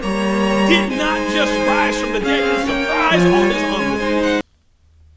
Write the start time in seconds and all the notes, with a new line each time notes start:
0.00 G3 A#3 C#5 A#5
0.88 G#3 D#4 C5 G#5
2.19 C#4 G#4 F5
2.41 C4
2.66 A#3 C#5 G5
2.89 D#4
3.10 F3 F4 G#5
3.31 G3
3.52 G#3 D#4
3.76 C#4
3.98 D#4 C5
4.22 F#5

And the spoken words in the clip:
did not just rise from the dead and surprise all his onlookers.